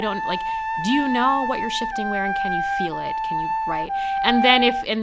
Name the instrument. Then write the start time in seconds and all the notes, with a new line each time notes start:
flute
0.00 A5
1.91 G5
2.89 A5
3.87 G5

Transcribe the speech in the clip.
don't like do you know what you're shifting where and can you feel it? Can you write? And then if and